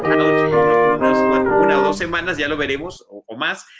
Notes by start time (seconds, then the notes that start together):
0.00 D#3 G4 A#4 D#5
0.51 A#3 F4 D5
0.98 C4 D#4 G4 C5
1.44 G3 D4 A#4